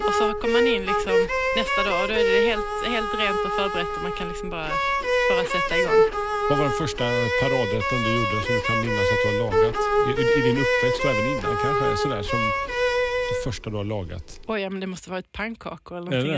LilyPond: \new Staff \with { instrumentName = "viola" } { \time 4/4 \tempo 4 = 142 gis'4 ais'4 gis'8 ais'8 c''4 | cis''8 c''8 ais'4 gis'2~ | gis'2. cis''4 | b'4 cis''8 b'8 a'8 gis'4.~ |
gis'8 b'2 cis''4. | b'8 cis''8 b'4. a'8 gis'4 | ais'4 b'4 c''4 gis'4~ | gis'4 cis''4 b'2 | }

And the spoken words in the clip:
Och så kommer man in liksom nästa dag och då är det helt, helt rent och förberett och man kan liksom bara, bara sätta igång. Vad var den första paradrätten du gjorde som du kan minnas att du har lagat? I, i din uppväxt och även innan kanske? Sådär som det första du har lagat. Oj, ja, men det måste vara ett pannkakor eller någonting det?